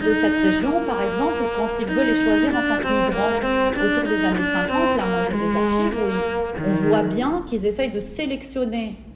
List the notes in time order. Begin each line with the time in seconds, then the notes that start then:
0.00 D#4
0.62 A#3
1.88 D#4
2.51 D4
2.83 C4
3.12 A#3
3.42 C4
3.75 D4
4.05 D#4
4.38 D4
4.68 C4
4.99 A#3
5.31 G#3
5.91 A#3
6.58 D#3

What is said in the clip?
Mm. de cette région, par exemple, quand il veut les choisir en tant que migrants. Mhm. Autour des années 50, là, moi j'ai des archives où ils- on voit bien qu'ils essayent de sélectionner